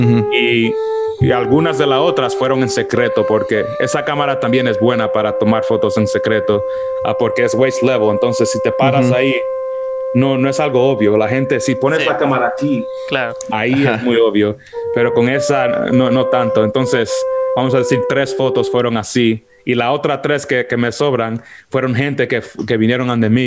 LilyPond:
\new Staff \with { instrumentName = "horn" } { \time 4/4 \tempo 4 = 102 gis'4 a'4 g'2~ | g'4 c''4 d''4 c''4~ | c''1~ | c''1~ |
c''1~ | c''1~ | c''4 ais'4 d''4 c''4~ | c''8 b'8 c''4 b'4 g'4 | }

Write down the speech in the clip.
y, algunas de las otras fueron en secreto, porque esa cámara también es buena para tomar fotos en secreto, uh, porque es waist level. Entonces, si te paras ahí, no, no es algo obvio. La gente, si pones la cámara aquí, claro. ahí es muy obvio, pero con esa no, no tanto. Entonces, vamos a decir, tres fotos fueron así. Y las otras tres que, que, me sobran fueron gente que, que vinieron ante mí